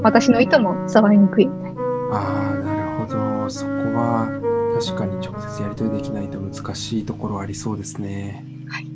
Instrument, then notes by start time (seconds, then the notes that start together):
bassoon
0.00 C#4
0.43 F#3
1.74 B3
2.21 C#4
2.64 D#4
3.08 C4
3.54 C#4
4.41 A#3
4.84 F#3
5.31 G#3
5.75 C#3